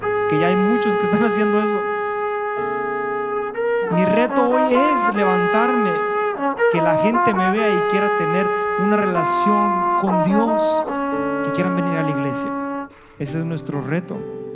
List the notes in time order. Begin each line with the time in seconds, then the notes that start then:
0.02 G#4
3.54 A#4
3.91 D#4
4.29 C#4
4.51 D#4
4.74 F4
5.14 G#4
6.36 C#4
6.58 A#4
6.74 D#4
7.13 F4
7.35 F#4
7.56 G#4
9.14 F4
10.10 D#4
10.29 C#4
10.46 D#4
10.88 C#4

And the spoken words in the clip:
que ya hay muchos que están haciendo eso. Mi reto hoy es levantarme, que la gente me vea y quiera tener una relación con Dios, que quieran venir a la iglesia. Ese es nuestro reto.